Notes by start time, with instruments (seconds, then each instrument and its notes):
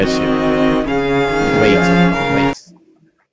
0.00 cello D#3, viola C4, violin F#4 D#5
0.84 cello C#3, viola C#4, violin G#4 F5
1.29 cello D#3
1.70 cello F3
2.12 cello C#3, violin A#4